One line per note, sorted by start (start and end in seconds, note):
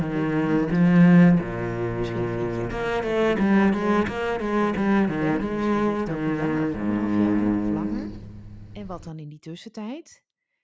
0.00 0.67 D#3
0.71 1.39 F3
1.40 2.70 A#2
2.70 3.03 A#3
3.03 3.36 A3
3.39 3.73 G3
3.73 4.07 G#3
4.07 4.40 A#3
4.40 4.73 G#3
4.76 5.08 G3
5.08 5.40 D#3
5.40 6.07 G#3
6.07 6.74 D#3
6.74 8.09 G#2